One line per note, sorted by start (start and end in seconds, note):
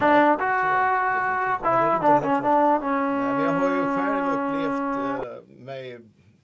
0.00 0.38 D4
0.39 1.60 F#4
1.64 2.01 E4
2.01 2.21 D4
2.22 2.42 C#4
2.43 2.80 D4
2.80 5.22 C#4